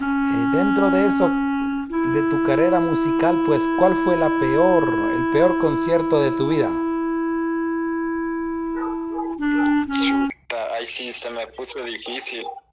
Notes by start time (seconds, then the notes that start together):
0.00 C#4
1.89 E4
9.38 D4
9.86 C#4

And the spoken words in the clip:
Eh, dentro de eso, de tu carrera musical, pues, ¿cuál fue la peor, el peor concierto de tu vida? Chuta, ahí sí se me puso difícil.